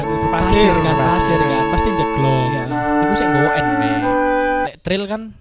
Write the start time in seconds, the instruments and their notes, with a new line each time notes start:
0.00 bassoon A3, clarinet E4, oboe C#5, flute A5
2.67 bassoon D3, clarinet D4, oboe A4, flute F#5
3.35 bassoon D4
3.66 bassoon C#4
4.01 bassoon B3, oboe B4, flute G5